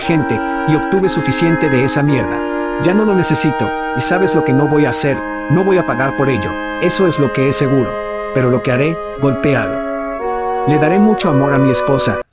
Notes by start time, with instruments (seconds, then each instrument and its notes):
0.00 bassoon C#4, clarinet E4, oboe A#4, flute G5
1.01 bassoon C4, clarinet D#4, oboe G#4, flute G#5
2.03 bassoon D4, clarinet F4, oboe A#4
3.05 clarinet D#4, bassoon D#4, flute G5
4.06 bassoon D#3
5.07 bassoon G#3, flute G#5
5.13 oboe C5
7.13 clarinet G#4, flute D#5
9.15 bassoon C#4, oboe C#5, flute E5
10.18 bassoon A#3, clarinet F#4, flute F#5
11.20 bassoon B3, oboe B4, flute D5